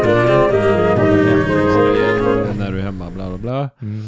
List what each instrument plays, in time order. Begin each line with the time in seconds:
0.00 tuba A#3, cello D4, clarinet F4, flute D5
0.27 tuba G#3, cello C4
0.49 tuba G3, cello A#3, clarinet G4, flute D#5
0.73 tuba F3, clarinet G#4
0.96 tuba D#3, cello D#4, clarinet G4
1.25 flute C#5
1.46 tuba G#3, clarinet G#4, flute C5
1.74 tuba A#3
1.94 tuba C#4, cello F4, flute A#4
2.19 tuba A#3, cello C#4, flute C5
2.35 flute C#5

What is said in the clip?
Mm. Eh, Hålla igen, liksom. Hålla igen eh, Mm. när du är hemma, bla bla bla.